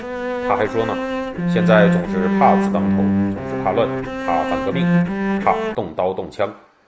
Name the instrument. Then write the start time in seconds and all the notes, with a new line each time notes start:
cello
0.00 B3
0.65 C4
1.36 F3
2.05 G3
2.71 G2
3.36 C3
4.05 C4
4.72 F3
5.07 G3
5.43 A3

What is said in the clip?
他还说呢，现在总是怕字当头，总是怕乱，怕反革命，怕动刀动枪，